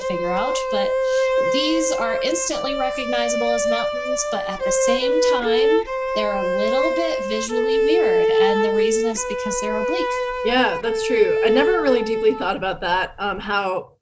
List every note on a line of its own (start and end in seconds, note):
0.00 2.50 C5
2.51 4.59 D5
4.59 5.00 C5
5.00 5.42 B4
5.43 5.85 A4
5.85 7.48 C5
7.48 9.14 A4
9.16 10.82 B4
10.83 12.50 A4